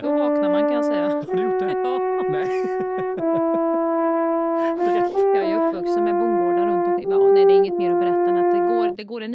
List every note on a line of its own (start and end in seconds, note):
0.02 1.27 D4
1.27 3.18 F#4
3.18 4.77 E4
4.77 5.09 F4
5.13 5.42 G4
5.42 5.74 E4
5.75 7.03 F4
7.03 7.67 G4
7.67 8.94 F4